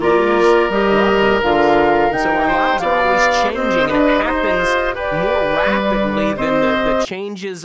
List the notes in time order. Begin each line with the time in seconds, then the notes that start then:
0.00 A#3 F4 A#4 D5
0.69 G3 G4 D#5
1.42 D3 F4 F5
2.10 D#4 G4 G5
2.47 C5
2.79 B3 D5 F5
3.54 C4 C5 D#5
3.88 D4 B4
4.23 D#4 C5
4.57 F4
4.94 G4 B4 D5
5.65 G3
6.36 C4 C5 D#5